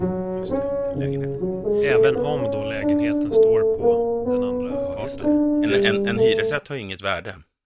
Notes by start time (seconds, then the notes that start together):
0.00 F#3
0.50 C#4
0.94 C#3
1.40 F#3
1.63 G#3
1.88 A3
2.15 B3
2.37 C#4
2.82 D4
3.31 A3
3.81 A#3
4.25 B3
4.69 C#4
5.23 D4
5.68 G3
6.16 A3